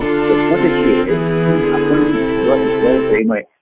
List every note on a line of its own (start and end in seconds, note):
0.00 1.08 D3
0.00 0.53 D4
0.00 1.07 F4
0.00 1.06 A4
0.56 1.07 C4
1.07 1.61 E3
1.07 2.14 B3
1.07 3.19 E4
1.07 2.12 G#4
1.61 2.14 D3
2.12 3.19 C3
2.12 3.19 C4
2.12 3.19 A4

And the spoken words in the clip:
गंमत अशी आहे. हं. आपण जेव्हा दुसऱ्या प्रेम आहे